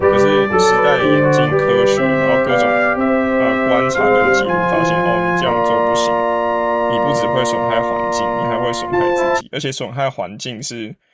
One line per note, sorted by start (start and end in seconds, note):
0.00 0.49 G3
0.00 0.50 G4
0.00 0.48 B4
0.00 1.96 D5
0.50 1.01 F#3
0.50 0.74 A4
0.50 0.98 A4
0.74 0.99 B4
0.98 1.50 D3
0.98 1.22 G4
0.98 1.50 C5
1.23 1.48 F#4
1.50 1.98 G3
1.50 3.96 G4
1.50 1.99 B4
1.96 2.46 C4
1.96 2.49 C5
1.96 2.46 E5
2.46 2.96 B3
2.46 2.98 D5
2.46 2.97 F5
2.96 3.95 C4
2.96 5.45 C5
2.96 3.94 E5
3.94 4.21 G#3
3.94 4.43 C4
3.94 4.43 F5
4.23 4.47 G3
4.43 4.72 F3
4.43 9.14 F4
4.43 5.44 G#5
4.72 4.96 E3
4.96 5.45 F3
5.44 8.91 A#3
5.44 8.92 D5
5.44 8.92 A#5
8.91 9.41 F4
8.91 9.41 C5
8.91 9.41 A5
9.16 9.41 E4